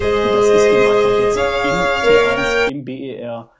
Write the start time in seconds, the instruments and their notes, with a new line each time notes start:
0.00 tuba G#3, clarinet G#4, violin C5 D#5
1.34 tuba C#4, violin C#5 F5
2.02 tuba A#3, clarinet A#4
2.36 violin G5